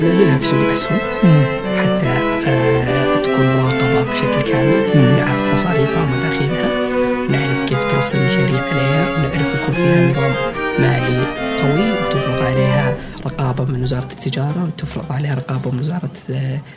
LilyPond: <<
  \new Staff \with { instrumentName = "violin" } { \time 4/4 \tempo 4 = 148 a'4 e''2. | d''4 e''4 c''4 d''4 | e''4 f''4 e''8 d''8 c''4 | d''4 e''2 fis''4 |
d''4 b'4 fis''4 f''4 | fis''4 f''2 fis''4 | gis''4 f''4 g''2 | f''2 dis''4 d''4 | }
  \new Staff \with { instrumentName = "violin" } { \time 4/4 e'4 b'4 c''2~ | c''4 b'4 a'4 g'4~ | g'4 a'4 b'4 a'4~ | a'4 b'4 a'8 g'8 fis'4~ |
fis'2. b'4 | cis''1 | c''4 cis''8 c''8 ais'4 dis''4~ | dis''4 d''4. c''4 b'8 | }
  \new Staff \with { instrumentName = "viola" } { \time 4/4 c'4 e'4 a'2~ | a'4 e'2 d'4 | c'2 b4 e'4 | d'2 cis'2 |
b2 cis'4 gis'4 | ais'4 gis'2 cis'8 dis'8 | f'4 ais'8 gis'8 g'8 f'8 dis'8 d'8 | c'4 g'2. | }
  \new Staff \with { instrumentName = "cello" } { \time 4/4 a4 gis4 a8 b8 c'4 | fis4 gis4 a4 b4 | c'4 a4 gis4 a8 g8 | fis4 g4 a4 ais4 |
b2 ais4 gis4 | fis4 cis'2 ais4 | f4 ais4 dis'8 d'8 c'8 ais8 | a4 b4 c'4 g4 | }
>>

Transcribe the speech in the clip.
نزلها في سوق الأسهم حتى تكون مراقبة بشكل كامل نعرف مصاريفها ومداخيلها ونعرف كيف ترسل مشاريع عليها ونعرف يكون فيها نظام مالي قوي وتفرض عليها رقابة من وزارة التجارة وتفرض عليها رقابة من وزارة آه،